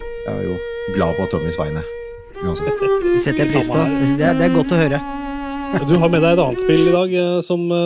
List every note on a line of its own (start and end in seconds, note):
0.00 2.31 A#4
2.34 2.56 G4
2.56 2.78 G#4
2.78 3.01 G4
3.01 3.24 F4
3.25 3.71 D#4
3.73 4.19 C#4
4.19 4.64 C4
4.64 6.50 C#4
6.52 6.96 F#4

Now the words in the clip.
jeg er jo glad på Tommys vegne, uansett. Det setter jeg pris på. Det er, det er godt å høre. Du har med deg et annet spill i dag eh, som